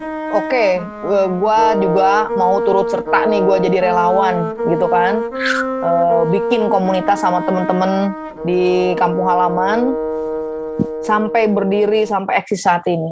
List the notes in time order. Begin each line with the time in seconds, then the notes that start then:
0.00 D#4
0.75 G#3
1.55 D#3
2.27 A#3
3.04 D#3
3.79 A3
4.56 A#3
5.30 C4
6.08 A#3
6.83 D#4
8.35 D#3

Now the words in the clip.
oke, okay, uh, gue juga mau turut serta nih gue jadi relawan gitu kan, uh, bikin komunitas sama temen-temen di kampung halaman sampai berdiri sampai eksis saat ini?